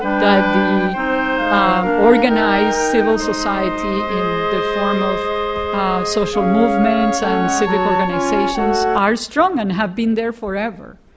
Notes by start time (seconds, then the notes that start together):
0.00 G3 D4 B4 G5
0.93 C4 D#4 C5
1.37 G#3 F5
1.63 F3
1.81 A#3 D4 A#4
2.25 D#3 D#4 G5
3.13 G#3 C5 D#5
4.05 G#4
6.32 C#4 C#5 F5
7.20 A3 C#4 F#5
7.42 G#3
7.65 F#3 F#4 A5
8.07 C#4 F4 G#5
8.55 A3 F#4 F#5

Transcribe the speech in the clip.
that the um, organized civil society in the form of uh, social movements and civic organizations are strong and have been there forever.